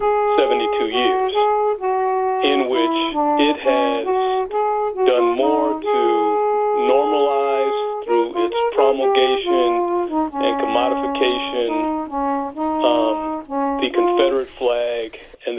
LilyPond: \new Staff \with { instrumentName = "saxophone" } { \time 4/4 \tempo 4 = 134 gis'2 fis'4 gis'4 | fis'2 e'4 d'4 | cis'4 fis'4 gis'4 fis'8 f'8 | dis'4 gis'2.~ |
gis'2 ais'8 f'8 ais'8 gis'8 | g'4 f'4. dis'8 cis'4~ | cis'2 dis'4 cis'4 | dis'2 cis'4 f'4 | }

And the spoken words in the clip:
72 years in which it has done more to normalize through its promulgation and commodification um, the Confederate flag and